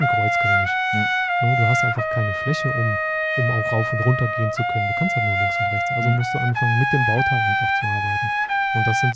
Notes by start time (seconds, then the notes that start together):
0.00 F5
0.65 F#5
1.29 F5
1.97 D#5
4.56 F5
6.19 F#5
6.54 G#5
7.17 G5
7.82 G#5
8.48 G5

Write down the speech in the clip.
ein Kreuzgang nicht. Ja. Ne, du hast einfach keine Fläche, um, um auch rauf und runter gehen zu können. Du kannst halt nur links und rechts. Also Ja. musst du anfangen, mit dem Bauteil einfach zu arbeiten. Und das sind